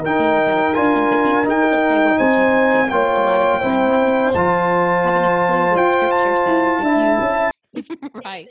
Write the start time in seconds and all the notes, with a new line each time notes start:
0.00 D#4 A#4 G5
0.74 D4 F4 G#5
1.44 D#4 G5
2.17 C4 C5 G#5
2.89 A#3 F4 C#5 G5
3.59 C4 E4 C5
4.34 F3 F4 A5
5.75 F4 G5
6.11 A5
6.46 E4
6.81 D4 E4 E5
7.20 C#4